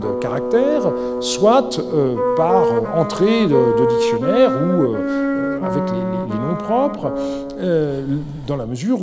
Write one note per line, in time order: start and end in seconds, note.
0.00 2.09 B2
2.13 2.46 B3
2.46 2.81 A#3
2.82 3.50 G#3
3.50 4.20 A#3
4.20 4.89 C4
4.90 5.60 C#4
5.60 6.27 F#3
6.27 6.97 G#3
7.01 7.70 C#3